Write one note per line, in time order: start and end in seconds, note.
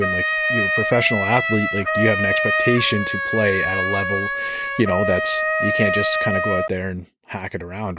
0.00 0.91 D#5
0.91 1.83 E5
1.85 2.77 D#5
2.77 4.84 C#5
4.85 6.68 D#5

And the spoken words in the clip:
And like you're a professional athlete, like you have an expectation to play at a level, you know, that's you can't just kind of go out there and hack it around,